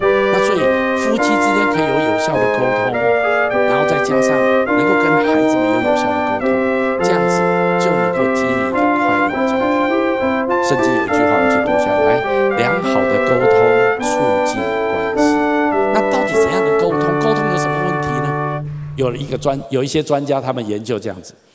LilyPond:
<<
  \new Staff \with { instrumentName = "trumpet" } { \time 4/4 \tempo 4 = 103 d''4 dis''4 f''4 g''4 | gis''8 g''8 f''4 g''4 dis''4 | f''4 g''2 e''4 | f''2 e''4 f''4 |
g''2 a''4 f''4 | g''4. f''8 e''4 f''4 | g''2 fis''4 e''4~ | e''4 d''2. | }
  \new Staff \with { instrumentName = "horn" } { \time 4/4 b'4 c''4 ais'2 | c''4 d''2 c''4 | ais'4. c''8 d''4 c''4~ | c''2.~ c''8 b'8 |
c''2. d''4~ | d''4 c''8 b'8 c''2 | b'4 a'2 b'4 | a'1 | }
  \new Staff \with { instrumentName = "trombone" } { \time 4/4 g'2 f'4 dis'4~ | dis'4 ais'8 gis'8 g'2 | f'4 dis'4 d'4 g'4 | a'2 g'4 f'4 |
e'8 f'8 g'8 e'8 f'8 g'8 a'4 | d'4 g'2 a'4 | d'4 e'4 d'2 | cis'4 fis'2. | }
  \new Staff \with { instrumentName = "tuba" } { \time 4/4 g4 c'4 d'4 dis'4 | gis4 ais4 b4 c'4 | d'4 dis'4 b4 c'4 | f2 c'4 d'4 |
c'8 d'8 e'8 c'8 f'8 e'8 d'8 c'8 | b8 a8 g4 c'8 b8 a4 | b4 cis'4 d'4 g4 | a4 d2. | }
>>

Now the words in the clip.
那所以夫妻之间可以有有效的沟通，然后再加上能够跟孩子们有有效的沟通，这样子就能够经营一个快乐的家庭。圣经有一句话，我们一起读下来：良好的沟通促进关系。那到底怎样的沟通？沟通有什么问题呢？有一个专有一些专家，他们研究这样子，